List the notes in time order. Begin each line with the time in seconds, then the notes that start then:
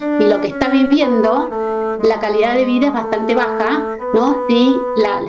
0.00 D4
0.49 C#4
0.99 B3
1.49 A3
1.98 G#3
2.98 A3
3.98 B3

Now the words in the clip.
y lo que está viviendo, la calidad de vida es bastante baja, ¿no? Si, la,